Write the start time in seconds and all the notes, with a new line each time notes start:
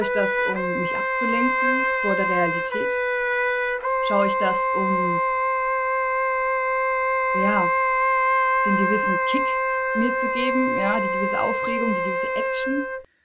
0.00 B4
0.55 C5
2.71 B4
3.82 C5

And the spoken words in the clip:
ich das, um mich abzulenken vor der Realität? Schaue ich das, um, ja, den gewissen Kick mir zu geben, ja, die gewisse Aufregung, die gewisse Action?